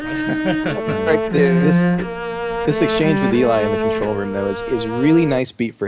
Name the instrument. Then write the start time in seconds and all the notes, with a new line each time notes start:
cello
0.00 D#4
0.67 A3
1.31 F3
2.01 A#3
2.69 A3
3.03 G3
3.34 A3
4.05 A#3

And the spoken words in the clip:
Very This this this exchange with Eli in the control room though is is really nice beat for